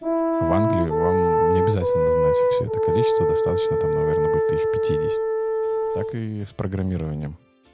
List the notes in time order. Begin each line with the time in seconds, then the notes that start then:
0.01 E4
0.88 A4
1.80 B4
2.67 A4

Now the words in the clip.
в Англию, вам не обязательно знать все это количество, достаточно там, наверное, будет 1050. Так и с программированием.